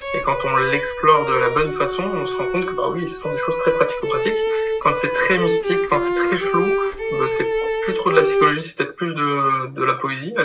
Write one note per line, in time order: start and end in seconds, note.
0.00 0.25 C#5
0.25 1.06 B4
1.07 1.61 A#4
1.63 3.22 F#4
3.22 4.01 B4
4.01 4.81 A4
4.82 5.36 B4
5.36 5.63 A4
5.63 5.90 G4
5.91 6.39 F4
6.39 6.93 G4
6.98 8.05 A4
8.06 8.55 G4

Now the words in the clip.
et quand on l'explore de la bonne façon, on se rend compte que bah oui, ce sont des choses très pratico-pratiques. Quand c'est très mystique, quand c'est très flou, bah, c'est plus trop de la psychologie, c'est peut-être plus de, de la poésie à